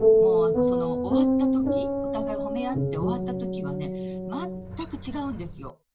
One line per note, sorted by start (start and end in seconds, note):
0.00 0.55 A3
0.55 1.09 B3
1.09 1.65 C4
1.66 2.74 C#4
2.74 3.01 C#3
3.01 4.68 F#3